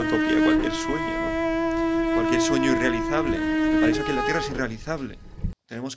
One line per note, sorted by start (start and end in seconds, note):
0.00 0.58 D#4
0.62 3.35 E4
3.35 3.92 D#4
3.92 4.50 G#4